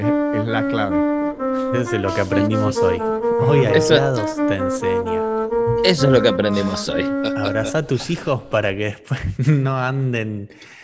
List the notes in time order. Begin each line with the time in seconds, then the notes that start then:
0.00 D4
0.46 C#4
0.88 D4
1.38 C4
1.84 F4
2.02 E4
2.30 D4
2.50 C4
2.74 A#3
2.97 A3
3.20 A#3
3.65 D#3
4.16 D#4
4.35 D4
4.57 C4
4.80 A#3
5.04 A3
5.49 A#3
5.97 C4
6.40 G#3
6.87 C#4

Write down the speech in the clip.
Es, es la clave. Eso es lo que aprendimos hoy. Hoy Eso- aislados te enseña. Eso es lo que aprendimos hoy. Abraza a tus hijos para que después no anden